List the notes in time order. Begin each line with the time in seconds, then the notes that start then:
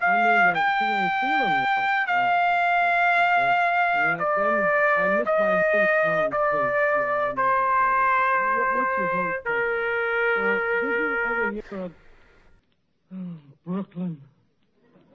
0.00 F5
0.54 G5
2.07 F5
4.18 D5
5.25 D#5
6.32 D5
7.36 C5
9.44 A#4